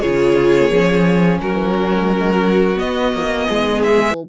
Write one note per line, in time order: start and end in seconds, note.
0.00 0.70 C#3
0.00 0.71 F4
0.00 1.38 G#4
0.00 1.38 C#5
0.70 1.39 F3
0.70 2.75 C#4
1.41 2.78 F#3
1.41 3.48 F#4
1.41 2.79 A#4
2.75 4.13 B3
2.75 3.12 B3
2.75 3.82 D#5
3.12 3.47 A#3
3.48 4.14 G#3
3.48 4.14 G#4
3.83 4.14 E5